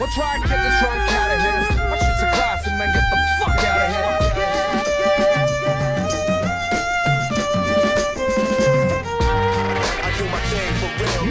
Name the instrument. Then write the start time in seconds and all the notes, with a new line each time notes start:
violin
0.00 A#5
0.48 G5
0.89 G#5
1.76 F5
2.62 G5
3.47 F5
3.91 D#5
4.34 D5
6.03 D#5
6.45 F5
7.30 D5
8.17 C5
9.03 A#4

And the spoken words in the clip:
We'll try and get this drunk out of here. My shit's a classic, man, get the fuck out of here. I do my thing for real.